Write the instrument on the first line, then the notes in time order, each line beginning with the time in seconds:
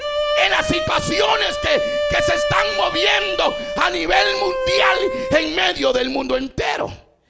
violin
0.00 D5
0.48 D#5
0.91 D5
4.10 C5